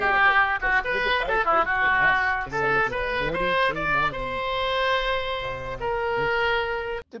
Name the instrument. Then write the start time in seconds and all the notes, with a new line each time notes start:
oboe
0.00 G4
0.61 F#4
0.84 B4
1.28 A4
1.44 E4
1.64 F#4
2.51 A4
2.90 B4
3.33 C5
3.74 D5
4.12 C5
5.80 A#4